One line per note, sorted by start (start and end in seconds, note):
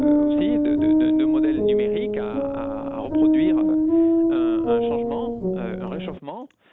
0.00 0.77 D4
0.77 1.54 D#4
1.57 2.33 G#3
2.33 3.09 C#4
3.10 3.87 D#4
3.88 4.64 E4
4.64 5.41 A#3
5.41 6.17 F#3